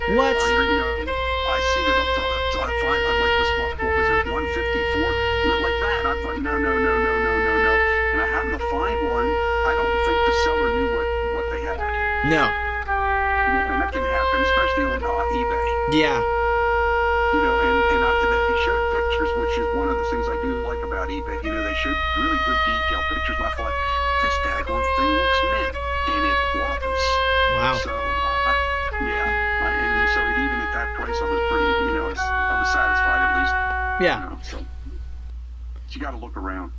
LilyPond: \new Staff \with { instrumentName = "oboe" } { \time 4/4 \tempo 4 = 56 ais'4 c''4. ais'4 a'8 | ais'2 a'2 | ais'2. gis'4 | g'4 c''4 ais'2~ |
ais'1 | dis''2 cis''4 c''4 | cis''4 c''4 cis''4 gis'4~ | gis'4 ais'4 fis'2 | }